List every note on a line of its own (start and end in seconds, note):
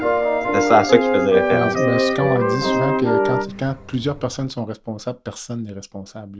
0.00 0.45 A#3
0.00 0.23 F4
0.00 0.44 D5
0.00 1.30 F5
0.23 0.43 D#4
0.43 0.88 D4
0.43 0.65 F4
0.43 0.85 A#4
0.66 0.88 G4
0.85 1.30 C4
0.85 1.30 G#4
0.85 1.29 C5
1.30 1.74 B3
1.30 2.60 G4
1.30 1.75 D5
1.30 1.74 G5
1.74 2.18 C4
1.74 2.17 C5
1.74 2.17 D#5
2.17 2.62 G3
2.17 2.60 B4
2.17 2.38 D5
2.40 3.05 C5
2.61 3.07 C4
2.61 3.03 D#4
2.61 3.48 G4
3.03 3.51 G3
3.03 3.46 D4
3.03 3.49 A#4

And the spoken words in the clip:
c'était ça à ça qui faisait référence. Ben, quand on dit souvent que quand, quand, plusieurs personnes sont responsables, personne n'est responsable